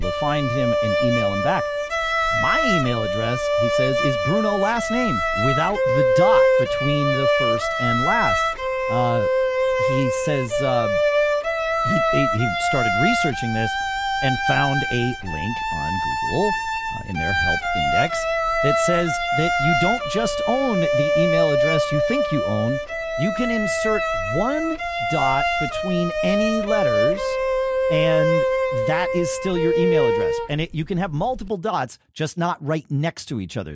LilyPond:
\new Staff \with { instrumentName = "violin" } { \time 4/4 \tempo 4 = 63 d''2 e''4 d''4~ | d''4 e''4 c''4 d''4 | e''4 c''2 d''4 | e''4 f''4 g''2 |
a''2 g''8 f''8 e''4 | f''4 d''2. | e''2 f''4 dis''4 | d''8 c''2~ c''8 ais'4 | }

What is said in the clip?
to find him and email him back. My email address, he says, is Bruno last name without the dot between the first and last. Uh, he says uh, he, he started researching this and found a link on Google uh, in their help index that says that you don't just own the email address you think you own, you can insert one dot between any letters and that is still your email address. And it, you can have multiple dots, just not right next to each other.